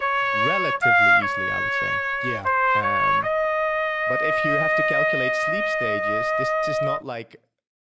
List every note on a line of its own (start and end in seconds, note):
0.00 0.81 C#5
0.81 1.21 F5
1.21 2.42 C#5
2.44 2.82 C5
2.82 3.22 C#5
3.22 7.03 D#5